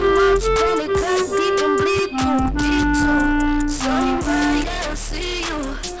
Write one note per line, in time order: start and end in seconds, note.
0.00 0.40 G4
0.40 0.83 A4
0.85 1.04 G4
1.04 1.25 F#4
1.29 2.09 G4
2.09 2.52 C4
2.52 3.78 D4
3.78 4.20 C4
4.22 4.64 D4